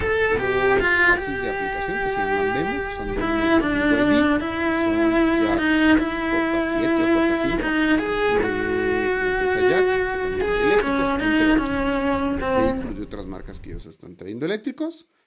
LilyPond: \new Staff \with { instrumentName = "cello" } { \time 4/4 \tempo 4 = 150 a'4 g'4 f'4 g'4~ | g'1 | e'4 d'2 e'4~ | e'2 dis'4 e'4~ |
e'2. dis'4 | gis'4 fis'2.~ | fis'2 gis'4 cis'4 | dis'4 cis'2 c'4 | }